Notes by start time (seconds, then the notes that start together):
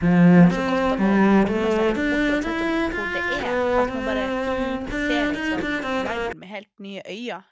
0.01 F3
0.50 C4
0.98 G3
1.47 A3
1.95 D4
2.43 E4
2.92 F4
3.41 B3
3.88 C4
4.90 D4
5.34 D#4
5.61 D4
5.82 C4
6.06 A#3